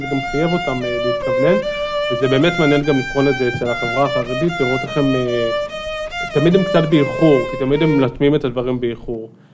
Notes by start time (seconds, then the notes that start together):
0.00 F5
0.80 D5
1.21 C5
1.62 D5
2.22 D#5
2.41 F5
2.83 G5
3.65 F5
4.04 D5
4.25 D#5
4.48 F5
4.86 D#5
5.27 D5
5.69 D#5
6.10 F5
6.29 D#5
6.51 D5
6.90 C5
7.73 A#4